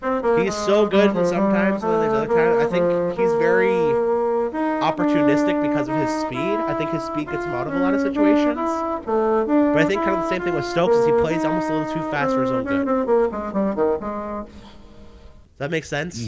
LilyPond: \new Staff \with { instrumentName = "bassoon" } { \time 4/4 \tempo 4 = 133 c'8 ais8 gis4 g8 f8 g4 | a4 ais4 f4 ais4~ | ais2 dis'4 d'4~ | d'4 dis'4 e'2 |
f'4 cis'4 d'4 e'4 | a4 d'4 e'4 f'4 | ais4 dis'2 c'4 | cis'8 c'8 ais8 gis8 g8 dis8 gis4 | }